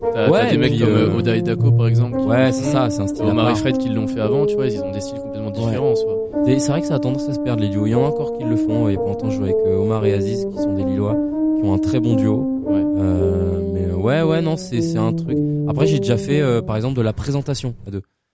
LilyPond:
\new Staff \with { instrumentName = "tuba" } { \time 4/4 \tempo 4 = 114 ais4 d8 dis8 f4 ais,4 | c'4 d'4 dis'4 c'4 | gis4 cis'2 a4 | d'2. ais4 |
dis'8 d'8 ais8 c'8 a4 g4 | d'8 c'8 d'8 dis'4. c'4 | d'4 g2 fis4 | e4 d4 g4 fis4 | }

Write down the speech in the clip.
T'as Ouais, des mecs puis, comme euh, euh, Oda et Dako par exemple. Qui ouais c'est ça c'est un style Omar et. Fred qui l'ont fait avant, tu vois, ils ont des styles complètement Ouais. différents en soi. C'est vrai que ça a tendance à se perdre les duos. Il y en a encore qui le font. Il y a pas longtemps, je jouais avec euh, Omar et Aziz, qui sont des Lillois, qui ont un très bon duo. Ouais. Euh, mais ouais, ouais, non, c'est un truc. Après, j'ai déjà fait, euh, par exemple, de la présentation à deux.